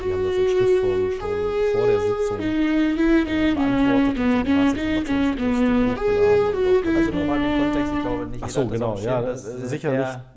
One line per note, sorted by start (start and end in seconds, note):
0.00 1.19 F#4
1.20 2.38 G#4
2.38 2.97 D#4
2.97 3.26 E4
3.26 3.55 D#4
3.55 4.15 C#4
4.16 4.45 B3
4.45 4.74 C#4
4.75 5.05 D#4
5.06 5.36 C#4
5.38 5.96 B3
5.96 6.53 G#4
6.53 6.83 F#4
6.83 7.12 E4
7.12 8.30 D4